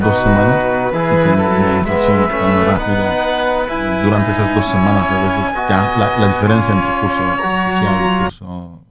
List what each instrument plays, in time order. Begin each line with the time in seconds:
0.00 cello B2, trombone D#4, oboe F#4, violin B4
0.92 cello E3, trombone E4, oboe G#4
1.37 cello F#3, oboe A4
1.83 cello G#3, trombone B3, oboe B4, violin E5
2.29 cello A3, trombone C#4
2.76 cello B3, trombone D#4, violin F#5
3.67 trombone E4, cello E4, violin G#5
4.17 cello D#4
4.57 oboe C#5
4.63 cello C#4
5.54 cello B3, trombone F#4, oboe D#5
6.45 cello C#4, trombone F4, oboe C#5
7.37 cello F#3, trombone F#4, violin A#5
7.84 trombone F4